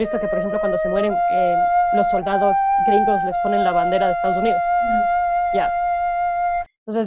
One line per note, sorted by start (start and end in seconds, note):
0.00 1.09 D#5
1.09 2.20 F5
2.20 3.30 G5
3.30 6.64 F5